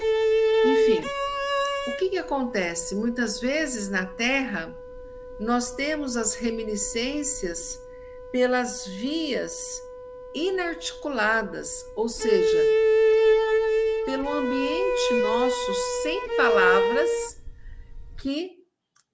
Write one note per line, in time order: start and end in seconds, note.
0.00 1.02 A4
1.02 2.02 C#5
2.02 12.18 B4
12.19 14.23 A4
14.24 16.27 B4
16.27 17.28 A#4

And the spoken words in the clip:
Enfim, o que, que acontece? Muitas vezes na Terra, nós temos as reminiscências pelas vias inarticuladas, ou seja, pelo ambiente nosso sem palavras que